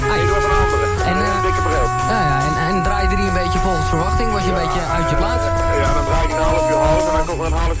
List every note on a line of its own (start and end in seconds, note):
0.01 0.97 G#4
0.97 4.84 F#4
4.87 6.29 E4
6.29 7.26 D#4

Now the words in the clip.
Nee, doe even een andere. En, En, een eh, dikke bril. Ja, ja, en, en draaide die een beetje volgens verwachting? Was je een beetje uit je plaats? eh, Ja, dan draai je een half uur half en dan komt er een half